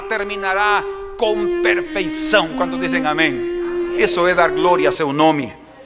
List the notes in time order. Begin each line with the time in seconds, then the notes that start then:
0.00 G4
1.24 F4
1.85 D#4
2.50 C4
3.08 F4
4.33 F#4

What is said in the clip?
terminará com perfeição. Quando dizem amém? Isso é dar glória a seu nome.